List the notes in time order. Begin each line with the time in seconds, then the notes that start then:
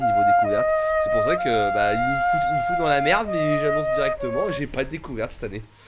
0.00 F5
0.44 D#5
1.37 F5
3.23 D#5
4.17 C#5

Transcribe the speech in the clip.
niveau découverte. C'est pour ça que bah il me fout, il me fout dans la merde, mais j'annonce directement, j'ai pas de découverte cette année.